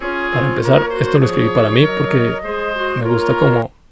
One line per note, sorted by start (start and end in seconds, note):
0.00 0.30 C#4
0.00 0.91 F4
0.00 0.60 G#4
0.00 1.81 C#5
0.30 0.61 C4
0.62 1.18 A#3
0.62 0.89 A#4
0.89 1.21 F#4
0.89 1.20 C5
1.18 1.79 F3
1.18 1.81 G#4
1.18 2.42 C#5
1.80 2.40 F#3
1.80 2.42 A#4
1.80 3.02 D#5
2.43 3.03 G#3
2.43 2.73 G#4
2.43 3.04 C5
2.75 3.01 F#4
3.01 3.62 A#3
3.01 3.62 F4
3.01 3.62 A#4
3.01 3.62 C#5